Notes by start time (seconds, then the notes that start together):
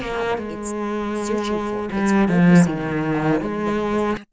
0.00 A#3
0.37 G#3
1.91 G3
2.28 F3
2.66 D#3
3.41 G#3